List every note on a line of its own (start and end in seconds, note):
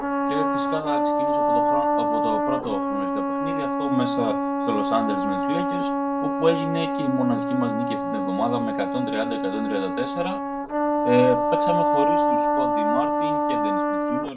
0.00 0.83 C#4
0.83 2.62 D4
2.66 10.69 C#4
10.69 14.27 D4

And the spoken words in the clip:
Και φυσικά θα ξεκινήσω από το, χρόνο, από το πρώτο χρονολογικά παιχνίδι, αυτό μέσα στο Los Angeles με τους Lakers, όπου έγινε και η μοναδική μας νίκη αυτή την εβδομάδα με 130-134. Ε, παίξαμε χωρίς τους Σκόντι Μάρτιν και Ντένι Σμιθ Jr.